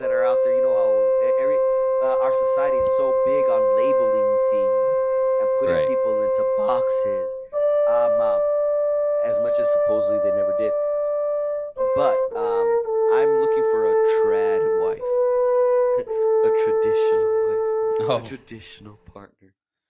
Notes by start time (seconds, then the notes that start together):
0.00 C5
7.52 D5
11.77 C5
12.31 A#4
12.84 A4
14.99 B4
16.06 A4